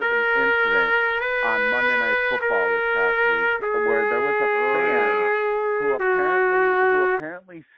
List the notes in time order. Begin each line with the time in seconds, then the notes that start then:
0.01 A#4
1.20 B4
2.41 A#4
3.62 G#4
5.99 F#4